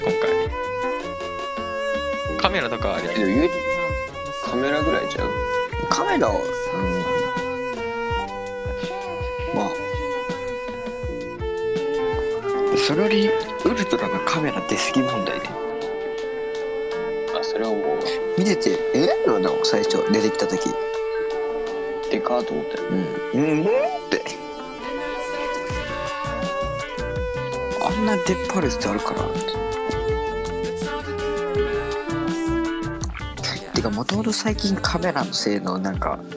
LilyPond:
\new Staff \with { instrumentName = "violin" } { \time 4/4 \tempo 4 = 58 a'8 b'8 cis''2 c''4 | cis''4 b'8 ais'8 b'4. ais'8 | b'2. a'4 | g'8 a'8 b'4 cis''4 a'4~ |
a'1~ | a'1 | b'4 cis''4 b'2 | a'2 gis'4 e'4 | }